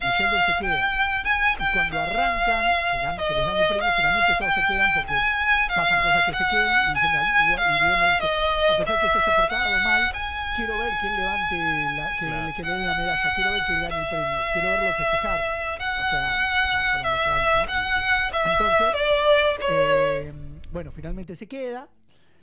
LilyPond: \new Staff \with { instrumentName = "violin" } { \time 4/4 \tempo 4 = 95 f''4 g''4 gis''8 g''8 f''4~ | f''4 dis''4 f''4 g''4 | gis''4 f''4 fis''4 gis''4 | f''4 dis''4 e''4 fis''4 |
gis''1 | fis''2 e''2~ | e''4 fis''2 e''4 | fis''4 e''4 d''4 cis''4 | }